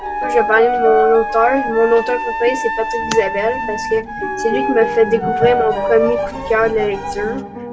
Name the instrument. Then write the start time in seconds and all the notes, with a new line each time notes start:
flute
0.00 G#5
0.58 F#5
1.13 G#5
1.71 A5
4.05 G#5
5.18 F#5
5.75 D5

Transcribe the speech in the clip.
Je vais parler de mon auteur. Mon auteur préféré, c'est Patrick Isabelle parce que c'est lui qui m'a fait découvrir mon premier coup de cœur de la lecture.